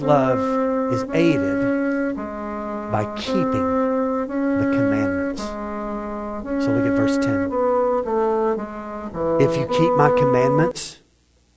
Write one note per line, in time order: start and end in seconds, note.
0.00 1.07 C4
1.07 2.14 C#4
2.16 3.23 G#3
3.24 4.27 C4
4.27 5.34 C#4
5.37 6.43 G#3
6.43 7.49 C#4
7.49 8.03 B3
8.04 8.56 A3
8.56 9.09 G#3
9.13 9.66 E3
9.66 10.71 B3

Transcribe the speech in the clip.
love is aided by keeping the commandments. So look at verse 10. If you keep my commandments,